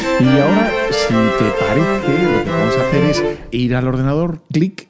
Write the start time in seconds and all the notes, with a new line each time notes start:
0.00 C4 E4 C5 A5
0.22 A#3 D4 D5 G5
0.42 G3 A#4
0.67 A3 A4 C5
0.88 A#3 D5 F5
1.10 C4 G4 C5 E5
1.35 A#3
1.53 A3 A4 F5
1.77 G3 G4 E5
2.01 D3 F4 F5
2.22 B4
2.45 E3 G4 C5 E5
2.67 C3
2.90 F3 A4 D5
3.13 D3 F4 B4
3.22 A4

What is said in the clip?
Y ahora, si te parece, lo que vamos a hacer es ir al ordenador, clic